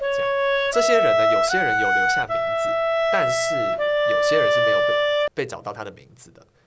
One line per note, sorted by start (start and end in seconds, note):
0.00 0.73 C#5
0.73 1.48 E5
1.48 2.24 F#5
2.28 3.78 E5
3.78 5.28 D5